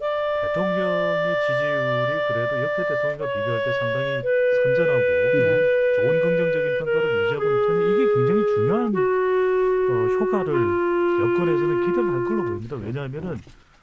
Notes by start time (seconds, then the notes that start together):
0.00 D5
3.19 C#5
4.23 B4
6.84 A#4
7.37 G#4
8.92 F#4
10.50 F4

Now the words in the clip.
대통령의 지지율이 그래도 역대 대통령과 비교할 때 상당히 선전하고 예. 좋은 긍정적인 평가를 유지하고 있는 저는 이게 굉장히 중요한 어, 효과를 여권에서는 기대를 할 걸로 보입니다. 왜냐하면은